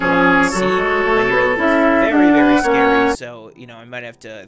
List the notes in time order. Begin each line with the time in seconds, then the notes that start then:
0.00 F3 C#4 G#4 C#5
0.51 F#3 F#4 A4
0.77 G#3
1.04 A3
1.29 B3
1.56 C#4 E4 E5
2.10 D4 F#5
2.36 B4
2.62 A#3 C#4 C#5